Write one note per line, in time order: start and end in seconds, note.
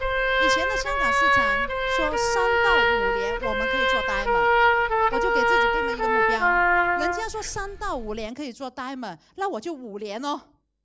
0.00 0.84 C5
0.84 1.68 C#5
1.68 2.11 C5
2.11 3.40 A#4
3.41 4.25 C5
4.25 4.89 A#4
4.89 5.11 A4
5.11 5.96 A#4
5.98 6.39 A4
6.39 7.25 F4